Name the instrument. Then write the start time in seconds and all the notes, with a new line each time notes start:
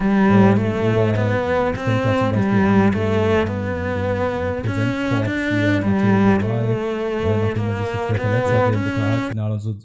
cello
0.00 G3
0.56 A3
1.16 B3
1.75 C4
2.34 G3
2.93 A3
3.47 B3
4.66 C#4
5.25 D4
5.82 G3
6.40 A3
7.56 A#3
8.17 B3
8.73 C#4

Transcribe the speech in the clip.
ähm, oder ich denke da zum Beispiel an, die, an, an den äh, Präsentkorb für Matteo Morai, äh, nachdem er sich so schwer verletzt Ja. hatte im Pokal-Halbfinale und so.